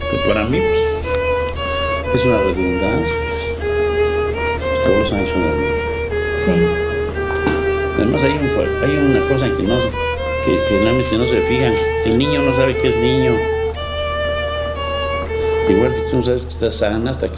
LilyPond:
\new Staff \with { instrumentName = "violin" } { \time 4/4 \tempo 4 = 118 cis''4 a'4 b'4 cis''4 | b'4 ais'2 gis'4~ | gis'8 ais'8 c''4 ais'2 | gis'2 g'2 |
ais'8 gis'8 g'2 c''8 b'8 | c''2 a'2 | b'4 a'2 d''4~ | d''4 cis''4 a'2 | }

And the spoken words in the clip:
para mí pues, es una redundancia. todos los años son del niño. Sí. Además hay, un, hay una cosa que no que generalmente no se fijan. El niño no sabe que es niño. Igual que tú no sabes que estás sana hasta que